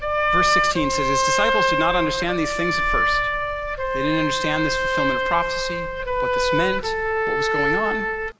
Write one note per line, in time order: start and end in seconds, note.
0.00 0.74 D5
0.74 2.26 C5
2.27 3.78 D5
3.78 6.06 C5
6.06 6.81 B4
6.82 8.32 A4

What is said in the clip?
Verse 16 says, His disciples did not understand these things at first. They didn't understand this fulfillment of prophecy, what this meant, what was going on.